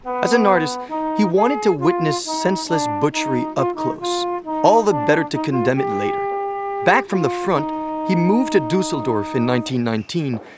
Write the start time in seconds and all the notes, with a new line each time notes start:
0.03 B3
0.88 D#4
1.34 G#4
1.77 F4
2.24 D#4
2.66 D4
3.10 D#4
3.54 F4
3.74 D#4
3.97 F4
4.42 D#4
4.86 D4
5.31 D#4
5.48 F4
5.73 G4
7.07 F4
7.50 D#4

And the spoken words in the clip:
As an artist, he wanted to witness senseless butchery up close, all the better to condemn it later. Back from the front, he moved to Dusseldorf in 1919